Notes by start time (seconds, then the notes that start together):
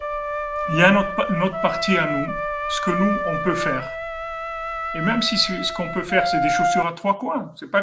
0.00 D5
1.52 E5
2.27 D5
3.78 E5
6.09 F5